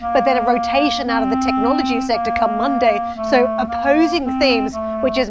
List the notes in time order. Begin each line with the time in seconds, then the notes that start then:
0.00 A#3
1.05 C4
2.11 A#3
3.15 A3
3.67 A#3
4.22 C4
4.71 A3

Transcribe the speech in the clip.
but then a rotation out of the technology sector come Monday. So opposing themes, which has